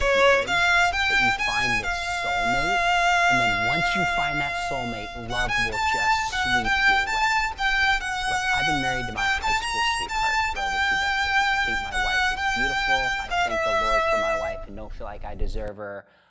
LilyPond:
\new Staff \with { instrumentName = "violin" } { \time 4/4 \tempo 4 = 131 cis''4 f''4 g''4 gis''4 | f''1~ | f''2.~ f''8 fis''8 | gis''8 a''4~ a''16 fis''8. g''4 a''8~ |
a''8 g''4 fis''2~ fis''8 | g''8 a''8 ais''4 a''4 g''4~ | g''2 fis''4 g''4~ | g''4 f''8 e''2~ e''8 | }